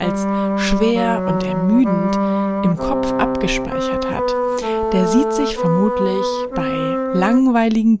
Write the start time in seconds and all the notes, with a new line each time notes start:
0.01 G3
0.93 F#3
1.83 G3
2.76 C3
3.69 C4
4.15 B3
4.61 A3
5.55 B3
6.50 C4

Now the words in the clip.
als schwer und ermüdend im Kopf abgespeichert hat, der sieht sich vermutlich bei langweiligen